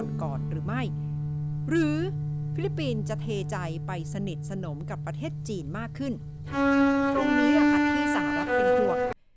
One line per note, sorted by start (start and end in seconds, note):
0.00 6.51 D3
6.51 7.17 C#4
7.17 8.47 D4
8.47 9.12 B3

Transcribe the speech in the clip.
ก่อนๆหรือไม่หรือฟิลิปปินส์จะเทใจไปสนิทสนมกับประเทศจีนมากขึ้นตรงนี้ล่ะค่ะที่สหรัฐเป็นห่วง